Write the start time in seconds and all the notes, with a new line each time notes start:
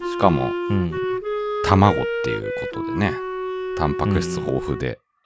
0.00 F4
0.89 F#4
1.20 G#4
1.81 A#4
2.42 B4
2.72 E4
3.02 F#4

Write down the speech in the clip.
しかも、うん。卵っていうことでね。タンパク質豊富で、